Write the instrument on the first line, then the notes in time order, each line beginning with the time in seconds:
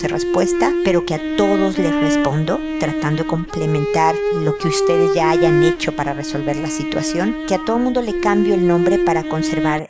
viola
0.00 F4
1.16 D#4
1.74 D4
2.30 D#4
3.49 G#4
4.59 G4
5.19 F4
5.76 D#4
8.07 F4
9.22 D#4